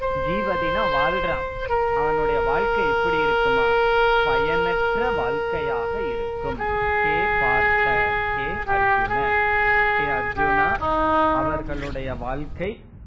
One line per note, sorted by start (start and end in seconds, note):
0.00 1.69 C5
1.69 6.55 A#4
6.58 8.66 G#4
8.66 9.08 G4
9.08 10.35 G#4
10.35 10.77 G4
10.79 11.64 D#4